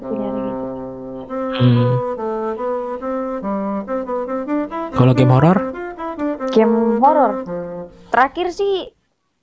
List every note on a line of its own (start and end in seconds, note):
0.00 1.27 C3
1.27 1.70 C4
1.74 2.16 B3
2.16 2.55 A3
2.55 2.98 B3
3.00 3.41 C4
3.41 3.83 G3
3.87 4.05 C4
4.05 4.26 B3
4.26 4.46 C4
4.46 4.67 D4
4.70 4.91 E4
4.91 5.12 C4
5.13 5.34 D4
5.34 5.52 E4
5.52 5.72 C4
5.72 5.93 F4
5.97 6.16 E4
6.16 6.37 D4
6.38 6.59 C4
6.59 7.01 A#3
7.03 7.45 C4
7.45 7.87 F3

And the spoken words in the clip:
aku nyari kayak gitu. Hmm. Kalau game horor? Game horror. Terakhir sih